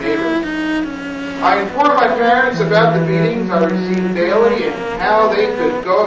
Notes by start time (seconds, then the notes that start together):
0.02 E4
0.43 D#4
0.83 C#4
1.69 B3
2.53 E3
3.33 F#3
4.18 G#3
4.58 A#3
5.00 B3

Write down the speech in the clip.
neighbors. I informed my parents about the beatings I received daily and how they could go